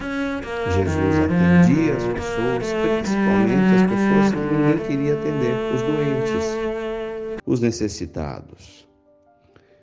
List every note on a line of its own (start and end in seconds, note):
0.00 0.42 C#4
0.43 0.86 A#3
0.86 1.29 D#3
1.29 1.72 F3
1.73 2.16 A#2
2.17 2.61 A#3
2.61 3.04 A3
3.06 3.48 G3
3.48 3.88 F#3
3.88 4.32 G3
4.34 4.77 D3
4.77 7.38 A3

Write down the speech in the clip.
Jesus atendia as pessoas, principalmente as pessoas que ninguém queria atender, os doentes os necessitados.